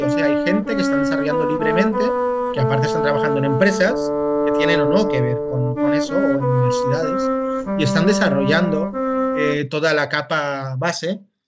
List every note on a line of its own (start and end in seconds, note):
0.00 0.62 D4
0.65 1.28 C#4
1.28 1.58 B3
1.58 1.90 A3
1.91 2.55 B3
2.55 3.83 A3
3.86 5.74 D3
5.74 6.06 D4
6.07 6.39 C#4
6.39 7.00 B3
7.00 7.63 C4
7.65 8.92 G3
8.92 9.56 C4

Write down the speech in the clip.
O sea, hay gente que están desarrollando libremente, que aparte están trabajando en empresas que tienen o no que ver con, eso, o en universidades, y están desarrollando eh, toda la capa base